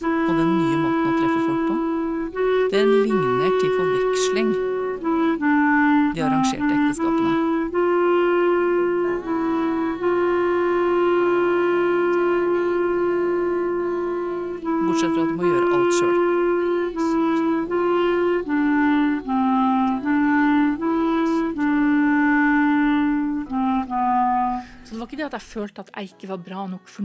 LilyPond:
\new Staff \with { instrumentName = "clarinet" } { \time 4/4 \tempo 4 = 78 e'2. fis'8 g'8 | fis'2~ fis'8 e'8 d'4 | c'8 d'8 e'4 f'2 | e'4 f'2.~ |
f'2. e'4 | f'2 e'4 f'4 | d'4 c'4 d'4 e'4 | d'2~ d'8 c'8 b4 | }